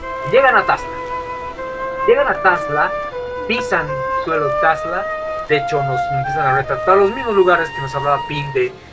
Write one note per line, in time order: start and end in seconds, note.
0.01 0.76 C5
0.76 1.54 B4
1.56 2.32 C5
2.32 3.10 D5
3.11 3.86 B4
3.86 4.25 C5
4.30 4.68 D5
4.68 5.45 D#5
5.49 6.23 F5
6.23 6.62 G5
6.63 7.01 D#5
7.01 8.57 A#5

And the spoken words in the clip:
Llegan a Tasla. Llegan a Tasla, pisan suelo Tasla. De hecho, nos empiezan a retratar los mismos lugares que nos hablaba Pin de,